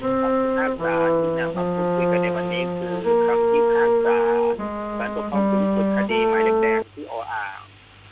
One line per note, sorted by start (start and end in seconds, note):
0.00 0.76 C4
0.78 1.53 E3
1.53 3.03 F3
3.03 4.55 A#3
4.57 5.32 G#3
5.32 6.07 G3
6.07 6.82 A3